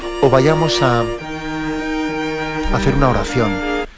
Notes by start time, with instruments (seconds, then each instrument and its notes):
0.00 cello A#3, viola F4, violin D5 A#5
1.17 cello D#3, viola D#4, violin A#4 G5
1.79 cello D#4
2.08 cello D#3
2.67 cello G3
2.96 cello G#3
3.25 cello A#3, viola D4, violin F5
3.59 violin G#4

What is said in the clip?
o vayamos a, hacer una oración.